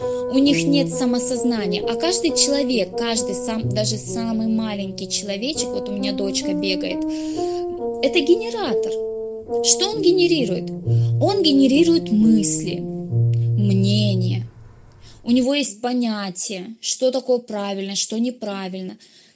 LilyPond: \new Staff \with { instrumentName = "tuba" } { \time 4/4 \tempo 4 = 133 b4 e4 b4 ais8 gis8 | ais4 b4 fis8 ais8 b4 | b,4 fis2.~ | fis16 b4 c'4 d'4 dis'8.~ |
dis'16 f'4 ais2 a8.~ | a4 ais4 dis4 f4 | ais,4 g4 f4 dis4 | f4 ais,2. | }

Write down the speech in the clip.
У них нет самосознания. А каждый человек, каждый сам, даже самый маленький человечек, вот у меня дочка бегает, это генератор. Что он генерирует? Он генерирует мысли, мнения. У него есть понятие, что такое правильно, что неправильно–